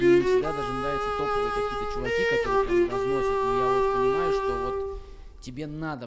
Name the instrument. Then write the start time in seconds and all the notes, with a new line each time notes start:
viola
0.00 F4
0.20 F#4
0.43 G#4
2.05 A#4
2.45 G4
2.68 F4
2.90 G4